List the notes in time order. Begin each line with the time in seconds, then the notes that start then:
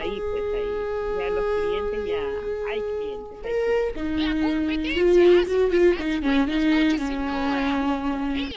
0.00 G#4
3.43 A#4
3.95 D#4
4.95 F4
5.46 F#4
5.70 F4
5.98 D#4
6.22 C#4
6.47 D#4
6.98 C#4